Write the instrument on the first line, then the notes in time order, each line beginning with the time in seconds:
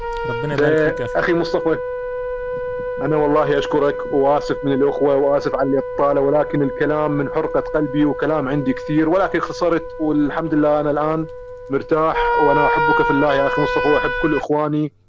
oboe
0.00 A#4
0.58 B4
12.13 A#4
13.27 B4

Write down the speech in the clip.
ربنا يبارك فيك يا أخي. أخي مصطفى. أنا والله أشكرك وآسف من الأخوة وآسف على الاطاله ولكن الكلام من حرقة قلبي وكلام عندي كثير ولكن خسرت والحمد لله أنا الآن مرتاح وأنا أحبك في الله يا أخي مصطفى وأحب كل إخواني